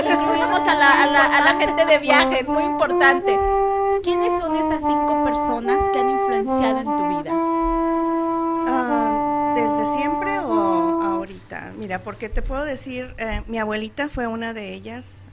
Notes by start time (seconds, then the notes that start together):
0.00 D4
2.02 C4
2.43 D4
2.84 F4
3.20 G4
4.01 F4
4.43 D#4
4.79 D4
5.63 G4
6.43 C4
6.83 D4
7.24 E4
8.84 D4
10.45 E4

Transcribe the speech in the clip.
incluimos a la, a, la, a la gente de viajes, muy importante. ¿Quiénes son esas cinco personas que han influenciado en tu vida? Ah, ¿Desde siempre o ahorita? Mira, porque te puedo decir, eh, mi abuelita fue una de ellas.